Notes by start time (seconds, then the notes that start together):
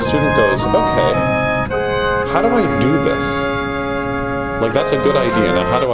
0.00 G#3 D#4 C5 G#5
0.56 D#4 F#4 D#5 A#5
1.11 C4 D#4 G#5
1.69 G#3 G#4 C5 F#5
2.24 C#4 C#5 F5
4.74 G#3 C5 D#5
5.02 F#3
5.30 F3 A4 F5
5.60 D#5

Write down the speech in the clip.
student goes, "Okay, how do I do this? Like that's a good idea. Now how do